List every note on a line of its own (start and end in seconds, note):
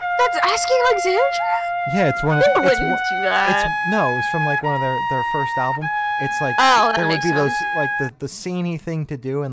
0.00 2.30 F5
2.30 3.45 F#5
3.45 4.60 G#5
4.63 5.78 A#5
5.81 8.09 G#5